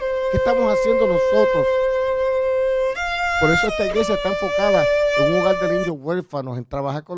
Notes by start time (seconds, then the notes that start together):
0.00 C5
2.95 F5
3.68 D#5
3.95 D5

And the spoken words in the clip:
¿Qué estamos haciendo nosotros? Por eso esta iglesia está enfocada en un hogar de niños huérfanos, en trabajar con